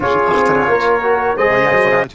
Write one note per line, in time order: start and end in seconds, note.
0.00 0.33 C#4
0.00 1.01 F4
0.00 0.69 G#4
0.00 1.36 C#5
0.35 0.67 C4
0.67 1.35 A#3
0.67 1.37 A#4
1.02 1.36 F#4
1.36 1.71 G#3
1.36 2.04 G#4
1.36 2.04 C5
1.36 2.04 D#5
1.71 2.04 F#3